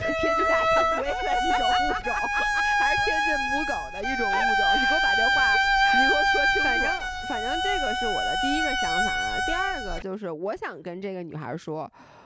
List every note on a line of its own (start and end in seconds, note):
0.00 1.00 E5
1.05 2.03 F#5
2.03 4.02 G#5
4.02 6.99 G5
6.99 9.99 F#5